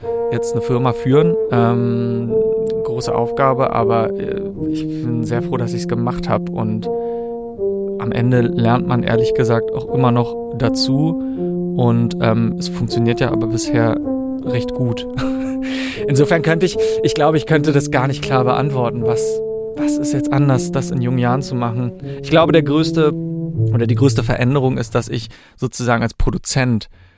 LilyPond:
\new Staff \with { instrumentName = "tuba" } { \time 4/4 \tempo 4 = 79 ais4. a8 g4 a4 | ais4 g4 dis4 f4~ | f4 ais4 g4 f4 | a4 ais4 c'4 f4~ |
f4 f'8 e'8 d'8 c'8 b4 | c'4 gis4 a4 d4 | gis4 a4 d'4 f4 | fis4 cis8 d8 e4 a,4 | }